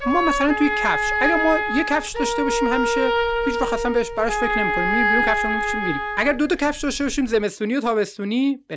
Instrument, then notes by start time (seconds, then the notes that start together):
oboe
0.00 C#5
0.48 G#4
2.14 A#4
4.27 G#4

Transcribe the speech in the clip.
ما مثلا توی کفش اگر ما یه کفش داشته باشیم همیشه هیچ وقت اصلا بهش براش فکر نمی‌کنیم. میریم بیرون کفشمون میپوشیم میریم اگر دو تا کفش داشته باشیم زمستونی و تابستونی به